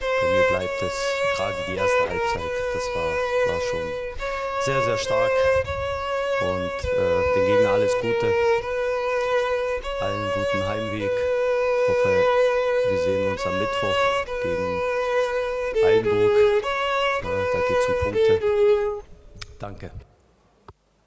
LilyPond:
\new Staff \with { instrumentName = "violin" } { \time 4/4 \tempo 4 = 101 c''4 cis''2 b'8 ais'8 | b'2. cis''4~ | cis''8 c''4 cis''2 b'8~ | b'4. ais'4 b'4.~ |
b'8 cis''2 b'4.~ | b'2~ b'8 cis''4. | b'2~ b'8 a'8 gis'4 | cis''4 b'4. a'8 gis'4 | }